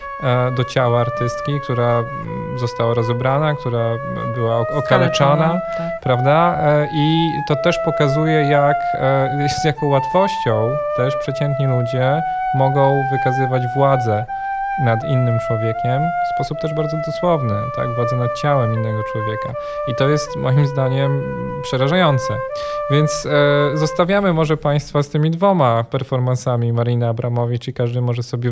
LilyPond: \new Staff \with { instrumentName = "flute" } { \time 4/4 \tempo 4 = 80 cis''4 d''4 cis''4 b'4~ | b'4 cis''4 dis''4 e''4 | fis''4 gis''4 e''4 f''4 | fis''4 a''4 d''4 e''4 |
fis''4 g''4 fis''4 g''4 | e''4 f''4 e''4 d''4~ | d''4 c''4 d''4 b'4~ | b'4 c''4 d''4 c''4 | }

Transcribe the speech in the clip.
e, do ciała artystki, która mm, została rozebrana, która była okaleczana, tak. prawda? E, I to też pokazuje, jak z jaką łatwością też przeciętni ludzie mogą wykazywać władzę nad innym człowiekiem w sposób też bardzo dosłowny, tak? władzę nad ciałem innego człowieka. I to jest moim zdaniem przerażające. Więc e, zostawiamy może Państwa z tymi dwoma performansami Marina Abramowicz i każdy może sobie